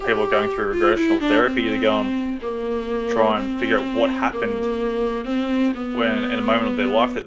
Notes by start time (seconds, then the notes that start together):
0.00 G4
0.72 F4
0.96 E4
1.20 D4
1.42 C4
2.42 A#3
3.35 C4
4.33 A#3
5.25 C4
5.75 B3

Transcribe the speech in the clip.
people are going through regressional therapy to go and try and figure out what happened when in a moment of their life that